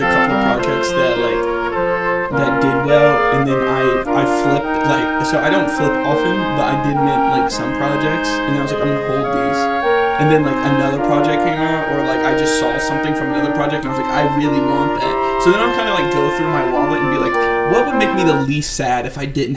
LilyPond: <<
  \new Staff \with { instrumentName = "flute" } { \time 4/4 \tempo 4 = 104 f''4 c''4 cis''4 c''4 | ais'4 f''4 dis''4 f''4 | g''2. gis''4 | g''4 gis''2 dis''4 |
f''4 g''4 gis''4 f''4 | g''1 | a''4 ais''2 a''4~ | a''2 g''2 | }
  \new Staff \with { instrumentName = "oboe" } { \time 4/4 a'8 ais'8 c''4. ais'8 a'4 | f'4 d''4 c''4 ais'4~ | ais'2 c''2 | ais'4 c''2. |
cis''2 c''4 ais'4~ | ais'1 | c''4 ais'4 c''2~ | c''4 d''2 c''8 ais'8 | }
  \new Staff \with { instrumentName = "clarinet" } { \time 4/4 c'4 f'2. | cis'4 ais'8 gis'8 g'4 f'4 | dis'1 | cis'4 dis'2 gis'4~ |
gis'4 ais'4 dis'4 f'4 | dis'1~ | dis'4 f'4 g'4 f'4~ | f'2. e'4 | }
  \new Staff \with { instrumentName = "bassoon" } { \time 4/4 f8 g8 a8 f8 ais4 f4 | ais,4 ais4 c'4 d'4 | dis'4. d'8 c'8 ais8 gis4 | ais4 gis2. |
cis'4 ais4 c'4 d'4 | dis'4 dis4 dis'4 d'4 | c'4 d'4 e'4 f'4~ | f'8 e'8 d'8 c'8 ais4 c'4 | }
>>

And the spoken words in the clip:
a couple of projects that like, that did well, and then I I flipped like so I don't flip often, but I did mint like some projects, and I was like I'm gonna hold these, and then like another project came out or like I just saw something from another project and I was like I really want that. So then I'll kind of like go through my wallet and be like yeah. what would make me the least sad if I didn't